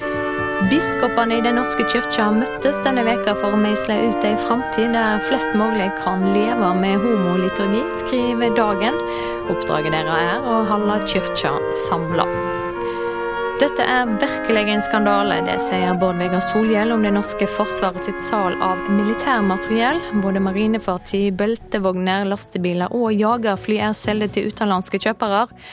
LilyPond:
<<
  \new Staff \with { instrumentName = "flute" } { \time 4/4 \tempo 4 = 92 d''4 e''4 fis''2 | d''4 dis''4 f''4 g''4~ | g''4. f''4 dis''4.~ | dis''8 d''2 c''4 d''8~ |
d''8 dis''8 d''8 c''2 cis''8~ | cis''4. dis''4 f''4 fis''8~ | fis''8 f''4 dis''2 cis''8~ | cis''1 | }
  \new Staff \with { instrumentName = "oboe" } { \time 4/4 a'2 d''4. c''8 | b'4 c''4 ais'2~ | ais'2~ ais'8 c''4.~ | c''8 ais'2 c''4 ais'8~ |
ais'2~ ais'8 a'4 ais'8~ | ais'4. gis'2 ais'8 | c''8 cis''4. c''16 ais'16 c''4 gis'8~ | gis'1 | }
  \new Staff \with { instrumentName = "clarinet" } { \time 4/4 fis'4 a'2. | g'2 f'4 dis'4~ | dis'4. f'4 g'4 f'8~ | f'1~ |
f'8 dis'8 f'8 g'4 f'4.~ | f'8 fis'4 dis'4 cis'4.~ | cis'8 ais4 dis'4 gis'8 fis'8 f'8~ | f'1 | }
  \new Staff \with { instrumentName = "bassoon" } { \time 4/4 d'4 cis'4 d'4 d4 | g4 c'4 d'4 dis'4 | dis8 dis'4 d'4 c'4 a8~ | a8 ais2 a4 ais8 |
a8 g8 f8 dis4 f4 ais8~ | ais4. c'4 cis'4 ais8~ | ais8 fis4 gis2 cis8~ | cis1 | }
>>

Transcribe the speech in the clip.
Biskopene i Den norske kyrkja møttes denne veka for å meisle ut ei framtid der flest mulig kan leve med homoliturgi, skriver Dagen. Oppdraget deres er å holde kyrkja samla. Dette er virkelig en skandale, det sier Bård Vegar Solhjell om det norske forsvaret sitt sal av militærmateriell. Både marinefartøy, beltevogner, lastebiler og jagerfly er solgt til utenlandske kjøpere.